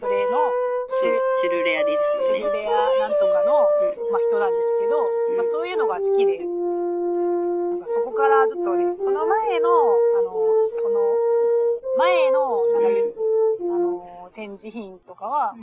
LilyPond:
\new Staff \with { instrumentName = "horn" } { \time 4/4 \tempo 4 = 137 b'2 c''2 | d''4 c''8 d''8 ais'16 b'16 c''8 d''4~ | d''4 ais'2.~ | ais'4 a'8 g'4 f'4.~ |
f'2 ais'8 a'4 f'8~ | f'8 g'8 a'8 ais'2 a'8~ | a'8 ais'2~ ais'8 c''4~ | c''8 ais'4. a'4 f'4 | }